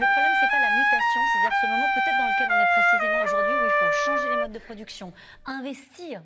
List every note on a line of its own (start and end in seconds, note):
0.00 0.49 G5
0.49 0.99 G#5
0.99 1.49 A#5
1.50 2.49 G5
2.49 2.99 F5
2.99 3.24 D#5
3.25 4.50 D5